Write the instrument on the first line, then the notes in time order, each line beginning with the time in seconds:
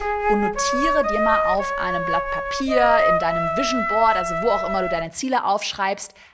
flute
0.00 G#4
0.54 C#5
1.03 D#5
1.58 C#5
2.67 D#5
3.19 E5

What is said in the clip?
und notiere dir mal auf einem Blatt Papier, in deinem Vision Board, also wo auch immer du deine Ziele aufschreibst,